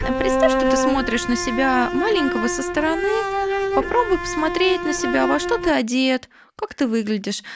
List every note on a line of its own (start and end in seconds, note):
0.02 0.97 C4
0.97 2.86 F4
2.86 3.81 G4
3.83 5.71 F4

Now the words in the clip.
представь, что ты смотришь на себя маленького со стороны, попробуй посмотреть на себя, во что ты одет, как ты выглядишь.